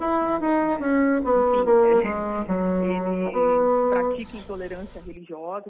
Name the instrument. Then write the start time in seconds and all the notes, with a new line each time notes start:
bassoon
0.00 E4
0.40 D#4
0.79 C#4
1.24 B3
1.64 A#3
2.02 G#3
2.47 F#3
3.32 B3